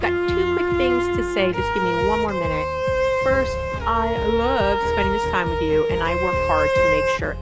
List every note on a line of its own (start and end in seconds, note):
0.01 1.52 F4
1.52 2.28 A#4
2.29 3.80 C5
3.80 6.05 A#4
6.05 7.19 C5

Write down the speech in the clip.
got two quick things to say. Just give me one more minute. First, I love spending this time with you, and I work hard to make sure